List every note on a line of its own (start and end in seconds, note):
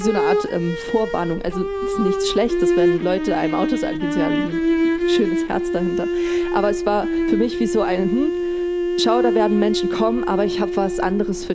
0.00 0.47 G#4
0.47 1.47 A#4
1.51 2.49 G4
2.49 2.99 F4
3.00 4.00 D#4
4.00 4.50 D4
4.50 4.99 E4
4.99 5.23 F4
5.23 5.48 E4
5.51 7.01 F4
7.01 7.50 E4
7.50 11.50 F4